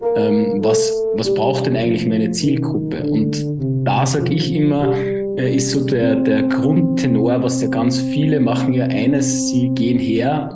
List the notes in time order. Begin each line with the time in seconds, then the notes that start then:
0.01 A#3
0.60 A3
1.23 G3
1.81 F3
2.39 D#3
2.99 D3
3.57 C3
4.17 F3
4.80 G3
5.99 C4